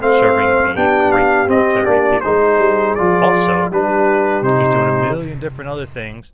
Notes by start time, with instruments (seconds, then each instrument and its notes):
0.00 tuba A3, trombone C4, horn C5, trumpet F5
0.74 tuba B3, trombone D4, horn G4, trumpet G5
1.11 trumpet F5
1.46 trombone C4, tuba C4, trumpet D#5
1.84 tuba A#3, trombone D4, trumpet D5
2.20 tuba G#3, trombone D#4, horn G#4, trumpet C5
2.58 tuba G3
2.95 tuba F3, trombone F4, trumpet D5
3.71 tuba G3, trombone D4, horn G4, trumpet B4
4.41 tuba C3, trombone D#4, trumpet C5